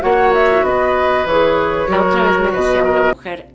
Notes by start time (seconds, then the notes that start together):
0.00 A#3 F#4 C#5 F#5
0.33 E5
0.62 B3 B4 D#5
1.25 E3 G#4 C#5
1.87 F#3 F#4 A#4
2.52 B2 B4 D#5
2.84 A#4